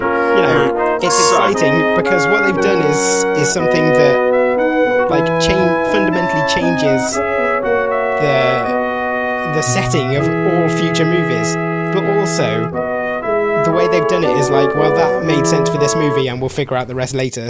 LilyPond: <<
  \new Staff \with { instrumentName = "trumpet" } { \time 4/4 \tempo 4 = 118 ais'4. c''8 cis''4 dis''4 | f''4 fis''2 dis''4~ | dis''8 e''8 fis''4 gis''2 | a''4 gis''8 fis''8 e''4 fis''8 e''8~ |
e''4 dis''2~ dis''8 e''8~ | e''1~ | e''4 dis''4 e''4 cis''4 | d''2. cis''4 | }
  \new Staff \with { instrumentName = "horn" } { \time 4/4 f'2 ais'4 gis'4~ | gis'4 ais'2 fis'4~ | fis'4 b'2. | cis''4 dis''4 cis''2~ |
cis''4 b'2.~ | b'1~ | b'2. a'8 gis'8 | fis'4 e'8 fis'8 gis'4 a'4 | }
  \new Staff \with { instrumentName = "trombone" } { \time 4/4 cis'4. dis'8 f'4 dis'4 | cis'2. b4~ | b4.~ b16 fis'16 e'2~ | e'4 dis'4 gis'4 fis'4~ |
fis'1 | gis'1~ | gis'4 fis'4 e'2 | d'8 cis'8 b4 e'2 | }
  \new Staff \with { instrumentName = "tuba" } { \time 4/4 ais2. c'4 | cis'4 fis2 b4~ | b4 dis'8 b8 e4 e'8 dis'8 | cis'4 c'4 cis'8 b8 ais4~ |
ais4 b2 b,4 | e1~ | e4 b4 gis4 a4 | b8 a8 gis8 fis8 e4 a4 | }
>>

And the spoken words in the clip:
you know, mm, it's so- exciting because what they've done is is something that like change fundamentally changes the the setting of all future movies, but also the way they've done it is like, well, that made sense for this movie, and we'll figure out the rest later.